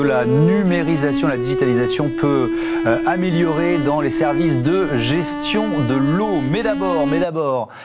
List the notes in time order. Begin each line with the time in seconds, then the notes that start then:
0.00 A3
0.67 C#4
1.32 F#4
1.99 E4
3.29 D4
3.98 E4
4.63 D4
6.61 C#4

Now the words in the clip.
la numérisation, la digitalisation peut améliorer dans les services de gestion de l'eau. Mais d'abord, mais d'abord,